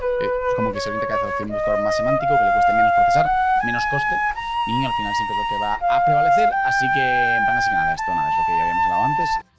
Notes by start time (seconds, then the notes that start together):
0.00 B4
0.73 C#5
1.49 D#5
2.19 F5
3.24 F#5
3.60 G#5
4.35 A#5
5.80 F5
6.50 G5
7.96 A5